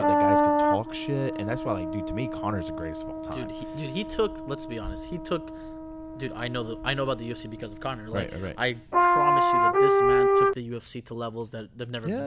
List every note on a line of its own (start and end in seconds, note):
0.00 0.79 D4
0.79 8.89 D#4
8.93 9.74 F4
9.74 10.53 G4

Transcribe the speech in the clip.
out that guys could talk shit, and that's why like, dude, to me, Conor's the greatest of all time. dude, he, dude, he took. Let's be honest, he took. Dude, I know the I know about the UFC because of Conor. Like, Right, right. I promise you that this man took the UFC to levels that they've never been